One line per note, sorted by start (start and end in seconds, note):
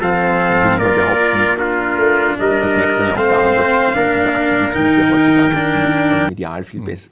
0.00 0.78 F3
0.00 0.80 C4
0.00 0.77 A4
0.00 0.78 F5
0.77 1.96 A#3
0.77 1.56 F4
0.77 1.56 A#4
0.77 1.57 D5
1.56 3.14 D4
1.56 2.38 F4
1.56 2.36 A#4
1.96 2.36 A3
2.39 3.15 G3
2.39 3.16 A#4
2.39 3.16 D#5
3.15 3.94 A3
3.15 3.93 C4
3.15 3.95 C5
3.15 4.74 F5
3.93 4.74 A#3
3.93 4.72 D4
3.93 6.29 A#4
4.72 6.29 D#3
4.72 5.51 D#4
4.72 6.29 G5
5.53 6.29 D4